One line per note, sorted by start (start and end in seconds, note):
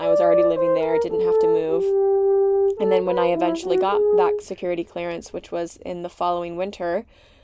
0.00 0.56 D5
0.56 0.80 C5
0.80 1.07 A#4
1.09 1.65 A4
1.68 2.77 G4
2.77 3.04 A4
3.05 3.33 B4
3.34 3.61 E4
3.62 3.88 F#4
3.88 4.43 G#4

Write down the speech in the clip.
I was already living there, I didn't have to move. And then when I eventually got that security clearance, which was in the following winter,